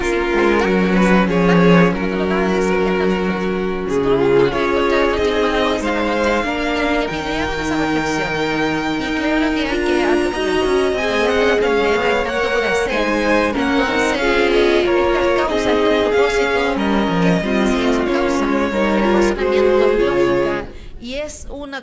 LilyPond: <<
  \new Staff \with { instrumentName = "violin" } { \time 4/4 \tempo 4 = 93 ais'4. b'8 cis''4 ais'4~ | ais'2 gis'4 cis''4 | dis''4 f''2 g''4~ | g''2. ais''4~ |
ais''4 gis''8 fis''8 f''4 fis''4 | gis''4 fis''4 f''8 dis''8 cis''4 | dis''4 f''4 dis''2 | cis''2 c''4 cis''4 | }
  \new Staff \with { instrumentName = "violin" } { \time 4/4 f'4 fis'4 gis'4 fis'4~ | fis'2~ fis'8 f'8 gis'4~ | gis'4 c''4 ais'2~ | ais'1 |
dis''2 cis''2 | c''4 ais'4 gis'4 ais'4 | gis'2 ais'4 f'4~ | f'4 ais'4 gis'2 | }
  \new Staff \with { instrumentName = "viola" } { \time 4/4 cis'1~ | cis'2. f'4 | dis'2 d'4 dis'4~ | dis'2. f'4 |
fis'4 gis'2 ais'4 | dis'4 cis'8 dis'8 f'2 | dis'4 cis'2 c'4 | cis'4 dis'8 f'8 fis'4 f'4 | }
  \new Staff \with { instrumentName = "cello" } { \time 4/4 ais8 gis8 fis4 f4 fis4~ | fis2 cis4 cis'4 | c'4 gis4 ais4 dis4~ | dis2 dis'4 d'4 |
dis'8 cis'8 c'4 cis'8 b8 ais4 | gis4 ais8 c'8 cis'4 ais4 | c'4 cis'4 g8 f8 g8 a8 | ais8 gis8 g4 gis4 cis4 | }
>>